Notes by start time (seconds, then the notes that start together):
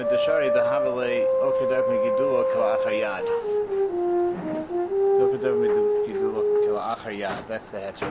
0.00 D5
0.99 C5
3.18 A#4
3.41 G#4
3.67 G4
3.88 F4
4.41 D#4
4.69 F4
4.87 G4
5.36 G#4
6.10 G4
6.32 G#4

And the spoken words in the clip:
at deshari dahavale okadav migidulo kala achayad." That's the heter,